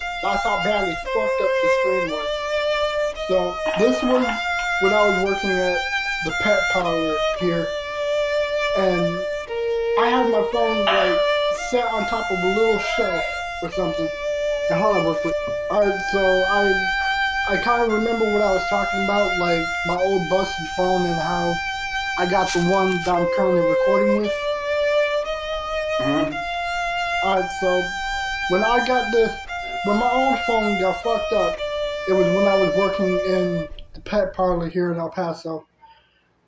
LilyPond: \new Staff \with { instrumentName = "violin" } { \time 4/4 \tempo 4 = 57 f''4 c''4 d''4 dis''4 | f''4 g''4 f''8 dis''8 d''4~ | d''4 ais'4 d''4 f''4~ | f''4 d''2 g''4~ |
g''4 f''2 g''4~ | g''2 c''4 d''4 | dis''4 f''4 g''2 | f''4. dis''8 d''2 | }